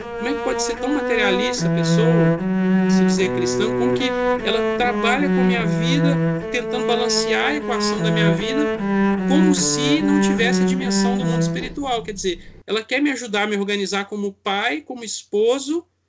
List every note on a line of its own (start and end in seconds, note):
0.00 0.77 A#3
0.77 1.57 B3
1.59 2.38 E3
2.38 3.18 F#3
3.20 3.99 B2
3.99 4.39 B3
4.40 4.80 A3
4.84 5.17 G#3
5.17 5.57 F#3
5.61 6.40 E3
6.40 7.60 A3
7.60 7.98 G#3
7.98 8.38 E3
8.41 8.79 A3
8.79 9.18 G3
9.18 9.58 F#3
9.59 9.98 D3
9.98 10.38 G3
10.39 10.79 F#3
10.83 11.20 G3
11.20 11.60 E3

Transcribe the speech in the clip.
como é que pode ser tão materialista a pessoa, se dizer cristã, como que ela trabalha com a minha vida, tentando balancear a equação da minha vida, como se não tivesse a dimensão do mundo espiritual. Quer dizer, ela quer me ajudar a me organizar como pai, como esposo,